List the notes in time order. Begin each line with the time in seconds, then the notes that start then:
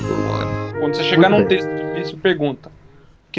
0.00 G#2 C4 D#4 G#4
0.71 D3 A#3 F4 A#4
1.41 D#3 D#4 G4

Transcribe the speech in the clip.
Quando você chegar Muito num bem. texto difícil, pergunta que